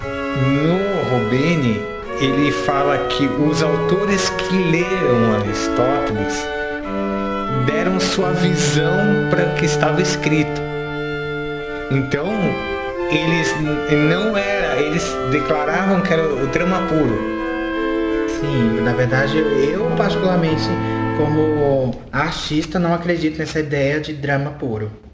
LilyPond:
<<
  \new Staff \with { instrumentName = "oboe" } { \time 4/4 \tempo 4 = 88 e''2. cis''4 | dis''4 cis''2 d''4 | e''4 fis''4 e''2 | fis''2. f''4~ |
f''2 g''4 a''4 | f''4 g''8 f''8 e''4 d''4 | e''4 c''2 b'4 | c''4 b'4 a'2 | }
  \new Staff \with { instrumentName = "violin" } { \time 4/4 cis''4 b'2 cis''4~ | cis''8 b'4. ais'4 b'4 | a'2 b'4 a'4~ | a'1~ |
a'2 c''2 | d''2~ d''8 c''8 b'4~ | b'2 a'4 gis'4 | a'4 gis'4 e'2 | }
  \new Staff \with { instrumentName = "viola" } { \time 4/4 gis'2. fis'4~ | fis'4 gis'4 fis'2 | e'4 d'2 cis'4 | d'1~ |
d'2 g'4 f'8 g'8 | a'4 g'2. | e'1~ | e'4. d'8 c'2 | }
  \new Staff \with { instrumentName = "double bass" } { \time 4/4 cis'4 gis2 ais4 | b4 e4 fis4 b4 | cis'4 d'4 g4 a4 | d1~ |
d4 d'4 e'4 f'8 e'8 | d'8 c'8 b4 c'4 g4 | gis4 a8 b8 c'8 d'8 e'4 | a4 e4 a,2 | }
>>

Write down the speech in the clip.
no Rubini ele fala que os autores que leram Aristóteles deram sua visão para o que estava escrito. Então, eles não era, eles declaravam que era o drama puro. Sim, na verdade eu particularmente como artista não acredito nessa ideia de drama puro.